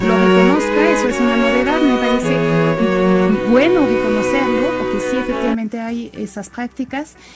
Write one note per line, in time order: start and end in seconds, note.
0.00 0.53 F#3
0.00 0.55 F#4
0.00 0.56 A#4
0.00 0.53 C#5
0.53 1.09 G#3
0.53 1.08 D#4
0.53 1.09 G#4
0.53 1.09 B4
1.08 1.66 A#3
1.08 1.64 C#4
1.08 2.20 F#4
1.08 1.64 C#5
1.66 2.22 B3
1.66 2.76 B3
1.66 2.22 D#5
2.22 2.78 E3
2.22 2.77 G#4
2.22 3.31 C#5
2.76 3.32 F#3
2.76 3.32 A#3
2.76 5.54 F#4
3.31 4.99 B2
3.31 5.28 D#4
3.31 5.53 B4
5.01 5.29 B3
5.29 5.55 A3
5.29 5.55 C#4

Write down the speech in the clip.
lo reconozca. Eso es una novedad. Me parece bueno reconocerlo porque sí efectivamente hay esas prácticas.